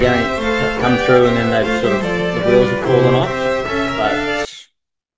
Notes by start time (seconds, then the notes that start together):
0.00 C4 G4 C5 E5
0.36 A3 A4 F5
0.80 B3 G4 D5 G5
1.21 C4 C5 E5
1.41 B3
1.62 A3 F4 F5
1.81 G3 G4 E5
2.00 F3 A4 D5
2.41 G3 G4 B4
2.64 F4
2.82 C3 E4 G4 C5
3.22 C4 G4 C5 E5
3.64 C#4 A4 E5
3.88 A#4
4.04 D4 A4 F5
4.25 D5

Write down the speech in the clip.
going to come through, and then they've sort of the wheels have fallen off. But